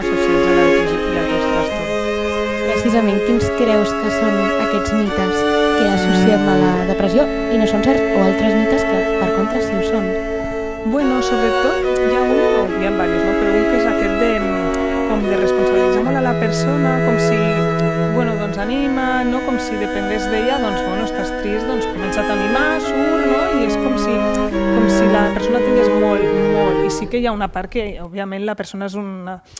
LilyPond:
<<
  \new Staff \with { instrumentName = "violin" } { \time 4/4 \tempo 4 = 71 cis''4 dis''2. | e''2 fis''2 | e''1~ | e''4 fis''4 dis''4 e''4~ |
e''2 dis''4 e''4~ | e''2 fis''2~ | fis''2 gis''4 e''4 | dis''4 cis''4 b'4 ais'4 | }
  \new Staff \with { instrumentName = "violin" } { \time 4/4 gis'4. ais'8 c''2 | cis''2 d''4 a'4~ | a'1~ | a'4 cis''4 b'8 a'8 gis'4~ |
gis'4 fis'4 b'2~ | b'1~ | b'4. a'8 gis'2~ | gis'4 ais'4. gis'4 g'8 | }
  \new Staff \with { instrumentName = "viola" } { \time 4/4 f'4 dis'4 gis'2~ | gis'2 a'4 d'4 | cis'1~ | cis'4 fis'2 e'4~ |
e'4 cis'4 fis'4 gis'4~ | gis'2 dis'2~ | dis'2.~ dis'8 cis'8~ | cis'8 c'8 e'4 dis'2 | }
  \new Staff \with { instrumentName = "cello" } { \time 4/4 cis'4 c'4 gis2 | cis'2 d'4 fis8 d8 | a1~ | a4 ais4 b4 cis'4~ |
cis'4 ais4 b4 e4~ | e2 b2~ | b2 c'4 cis'4 | gis4 g4 gis4 dis4 | }
>>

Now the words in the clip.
associats a la depressió i altres trastorns. Precisament, quins creus que són aquests mites que associem a la depressió i no són certs, o altres mites que, per contra, sí ho són? Bueno, sobretot hi ha un, o hi ha diversos, no? però un que és aquest de com de responsabilitzar molt a la persona, com si, bueno, doncs anima, no? com si depengués d'ella, doncs, bueno, estàs trist, doncs comença a t'animar, surt, no? I és com si, com si la persona tingués molt, molt, i sí que hi ha una part que, òbviament, la persona és una,